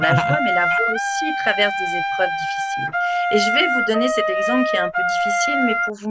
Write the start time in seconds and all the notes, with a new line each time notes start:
0.00 F5
0.94 G5
2.92 F5
3.93 D#5
4.93 F5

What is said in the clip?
la joie, mais la voix aussi traverse des épreuves difficiles. Et je vais vous donner cet exemple qui est un peu difficile, mais pour vous